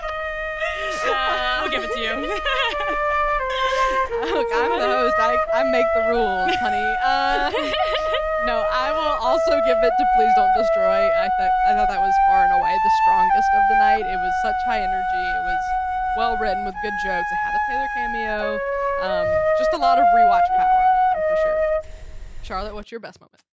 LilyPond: \new Staff \with { instrumentName = "flute" } { \time 4/4 \tempo 4 = 88 dis''1 | d''4 c''4 ais'4 dis''4 | e''4 fis''2 dis''4~ | dis''4. e''4 fis''4 e''8~ |
e''8 fis''4 g''4 a''4 g''8~ | g''8 fis''2.~ fis''8~ | fis''8 gis''2~ gis''8 cis''4 | dis''4 f''4 fis''4 dis''4 | }